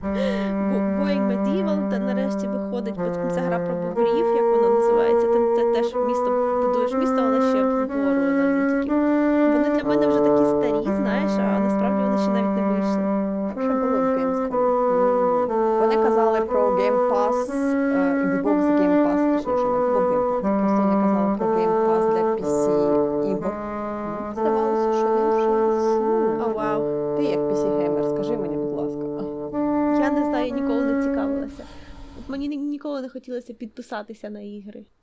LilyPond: \new Staff \with { instrumentName = "bassoon" } { \time 4/4 \tempo 4 = 61 g2. f4 | ais2 b4 c'4 | cis'4 d'4 d4 g4~ | g4.~ g16 c'4 b4 a16~ |
a8. b4 cis'4 d'4 b16~ | b8. g4 a4 d4 gis16~ | gis8. a2~ a16 d4~ | d2 d'4 cis'4 | }